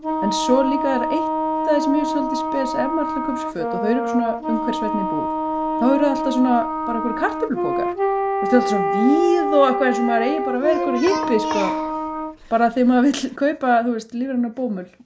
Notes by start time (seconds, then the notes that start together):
0.00 D#4
3.54 A#3
4.40 D#4
7.50 F4
7.94 G4
10.58 F4
11.04 D#4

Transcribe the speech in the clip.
En svo líka er eitt ég er svolítið spes ef maður að köpa sér föt og þau eru svona umhverfsveitni í búð. Þá eru það alltaf svona bara eitthvað kartöflupókar. Þú veist, það er alltaf svo víð og eitthvað eins og maður eigi bara að vera eitthvað hippi, sko. Bara því maður vil kaupa, þú veist, lífrannar bómull.